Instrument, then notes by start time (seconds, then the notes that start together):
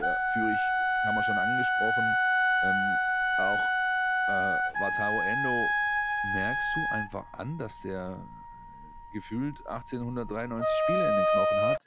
clarinet
0.00 F#5
4.73 G#5
7.06 A#5
10.59 D#5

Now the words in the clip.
äh, führe ich, haben wir schon angesprochen. Ähm, auch äh, Wataru Endo merkst du einfach an, dass der gefühlt 1893 Spiele in den Knochen hat.